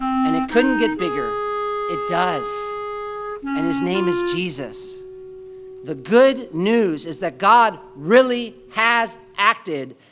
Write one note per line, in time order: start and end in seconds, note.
0.00 0.48 C4
0.49 0.96 D#4
0.96 3.40 G#4
3.42 3.91 C#4
3.91 4.39 F4
4.39 9.50 F#4